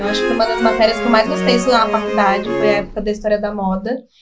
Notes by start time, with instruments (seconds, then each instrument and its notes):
0.00 cello C4, viola D#4, violin G#4 G#5
0.20 viola F4
0.40 cello A#3, viola F#4, violin A#4 F#5
0.61 violin C5
0.80 cello G#3, viola G#4, violin F5
0.87 violin C#5
1.23 cello F#3, viola A#4, violin D#5
1.62 cello G#3, viola G#4
2.06 violin C5
2.25 viola F#4
2.44 cello C#3, viola F4, violin G#4 C#5